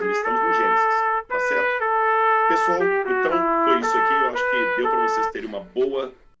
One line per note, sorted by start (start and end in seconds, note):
0.00 0.23 G#4
0.23 1.25 A4
1.30 1.80 B4
1.80 2.79 A4
2.79 3.04 G4
3.05 3.30 F#4
3.31 3.81 E4
3.82 4.33 A4
4.34 4.84 B4
4.84 5.34 A4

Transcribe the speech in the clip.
Ainda estamos no Gênesis, tá certo? Pessoal, então foi isso aqui. Eu acho que deu para vocês terem uma boa